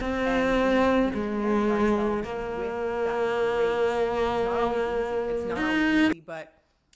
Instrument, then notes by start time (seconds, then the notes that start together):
cello
0.00 C4
1.14 G#3
2.23 A#3
5.56 D#4